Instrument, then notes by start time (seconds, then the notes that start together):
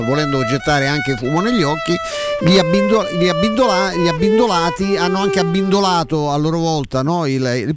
violin
0.00 E5
0.59 F#5
1.24 E5
2.11 D5
2.39 C5
3.01 D5
3.58 C5
3.92 B4
4.18 A4
4.49 B4
4.80 G4